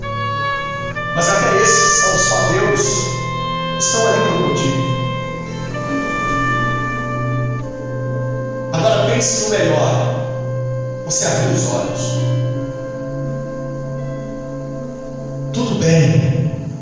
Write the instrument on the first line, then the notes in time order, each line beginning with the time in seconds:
oboe
0.02 C#5
0.94 D5
2.84 C5
5.73 D5
7.62 C5